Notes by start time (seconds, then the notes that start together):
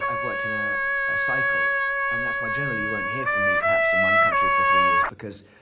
0.00 C#5
3.25 D5
3.61 E5
4.31 C#5